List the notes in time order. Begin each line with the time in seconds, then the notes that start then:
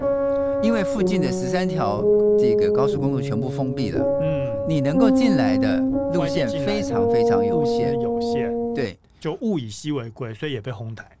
0.00 C#4
0.98 F#3
1.97 G#3
2.94 C#3
3.96 C#4
4.93 C4
5.92 C#4
6.90 A#3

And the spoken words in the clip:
因为附近的十三条这个高速公路全部封闭了，嗯，你能够进来的路线非常非常有限，有限，对，就物以稀为贵，所以也被哄抬。